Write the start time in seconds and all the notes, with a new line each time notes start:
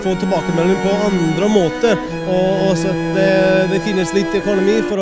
0.00 F#3 C#4 F#5
0.07 A#4
1.55 B3 D#4 B4
2.08 E3 E4 G#5
3.88 E4
4.41 D4 F4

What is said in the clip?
får tilbakemelding på andre måter, og, og at det, det, finnes litt økonomi for